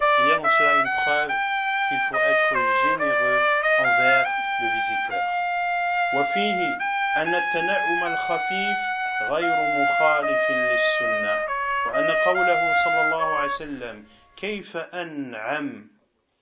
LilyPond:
\new Staff \with { instrumentName = "trumpet" } { \time 4/4 \tempo 4 = 141 d''4 e''4 fis''4 g''4~ | g''4 dis''4 c''4 d''4~ | d''8 dis''8 f''4 g''2 | f''1 |
g''4 gis''2 fis''4~ | fis''2 f''2 | dis''2. cis''4 | dis''4 f''2 cis''4 | }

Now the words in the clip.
il y a dans cela une preuve qu'il faut être généreux envers le visiteur. وفيه أن التنعم الخفيف غير مخالف للسنة وأن قوله صلى الله عليه وسلم كيف أنعم